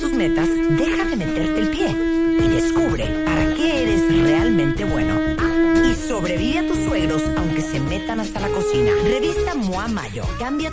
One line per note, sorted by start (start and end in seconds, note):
0.00 1.19 E4
1.19 1.77 D#4
1.77 2.97 E4
3.02 3.58 D#4
3.58 4.78 E4
4.78 5.38 D#4
5.39 5.97 E4
5.97 8.37 D#4
8.39 9.59 G#4